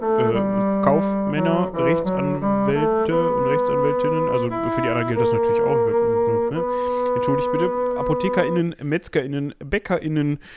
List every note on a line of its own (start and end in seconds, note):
0.00 0.32 A3
0.32 1.35 G3
1.35 1.69 F#3
1.73 2.04 E3
2.04 2.38 F#3
2.40 2.73 G3
2.73 3.07 A3
3.09 4.47 B3
4.50 5.14 E4
5.14 6.52 A#3
6.53 8.60 B3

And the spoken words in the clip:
äh, Kaufmänner, Rechtsanwälte und Rechtsanwältinnen. Also für die anderen gilt das natürlich auch. Ich, ne? Entschuldigt bitte. ApothekerInnen, MEtzgerInnen, BäckerInnen,